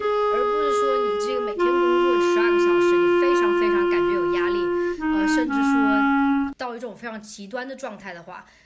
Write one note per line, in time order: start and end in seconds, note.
0.00 1.56 G#4
1.56 4.95 F4
4.97 5.46 D#4
5.46 6.50 C#4